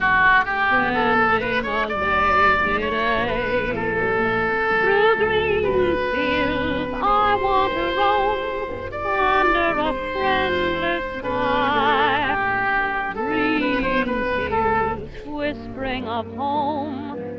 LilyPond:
\new Staff \with { instrumentName = "oboe" } { \time 4/4 \tempo 4 = 128 fis'4 g'4 a'4 b'8 cis''8 | d''2 cis''4 b'4 | a'1 | b'2. c''4~ |
c''2. d''4~ | d''4 c''2. | b'4 a'4 g'2 | a'4 b'8 c''8 b'4 a'4 | }